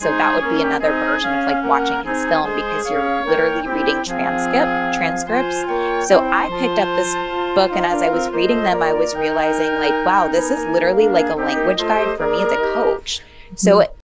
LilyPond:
<<
  \new Staff \with { instrumentName = "flute" } { \time 4/4 \tempo 4 = 148 c''4 cis''4 dis''4 f''4 | fis''4 gis''2 f''4 | g''2 f''2~ | f''4 gis''4 g''2 |
a''2. f''4~ | f''8 dis''4 d''4 g''4.~ | g''4. gis''4. f''4 | dis''2 d''4 dis''4 | }
  \new Staff \with { instrumentName = "oboe" } { \time 4/4 gis'4. g'8 gis'2 | ais'4 gis'4 c''4 cis''4~ | cis''4 g'4 gis'2~ | gis'4 c''4 cis''4 c''4~ |
c''2.~ c''8 ais'8~ | ais'8 c''4 ais'2~ ais'8~ | ais'2.~ ais'8 gis'8 | g'4 c''4 ais'2 | }
  \new Staff \with { instrumentName = "clarinet" } { \time 4/4 dis'4 cis'4 dis'4 cis'4~ | cis'4 dis'4 gis'2 | ais'4 e'4 c'2~ | c'4 f'2 e'4 |
f'1~ | f'2~ f'8 dis'4.~ | dis'2. d'4 | dis'4 f'8 g'8 gis'4 g'4 | }
  \new Staff \with { instrumentName = "bassoon" } { \time 4/4 gis4 ais4 c'4 cis'4 | ais4 c'4 gis4 cis'4 | ais4 c'4 f2~ | f2 ais4 c'4 |
f2 f'4 dis'8 d'8 | c'8 ais8 a8 ais4 dis4.~ | dis4. b8 ais2 | c'8 ais8 a4 ais4 dis4 | }
>>